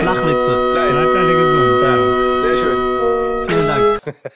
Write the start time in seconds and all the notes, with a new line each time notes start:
0.00 B3 F#4 B4 D#5
2.99 A#3
3.48 G#3 G#4 E5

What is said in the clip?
Flachwitze. Nein. Bleibt alle gesund. Ja. ja. Sehr schön. Vielen Dank.